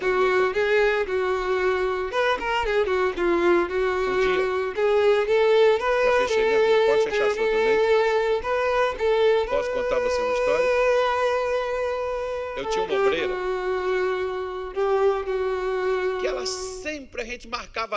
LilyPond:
\new Staff \with { instrumentName = "violin" } { \time 4/4 \tempo 4 = 114 fis'4 gis'4 fis'2 | b'8 ais'8 gis'8 fis'8 f'4 fis'4~ | fis'4 gis'4 a'4 b'4 | a'4. gis'8 a'2 |
b'4 a'4 b'2~ | b'1 | a'8 g'8 fis'2. | g'4 fis'2. | }